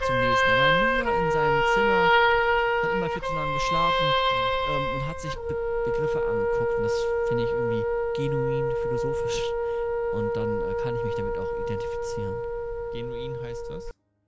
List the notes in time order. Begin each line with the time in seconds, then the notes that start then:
0.00 C5
1.04 A#4
3.22 C5
5.35 A#4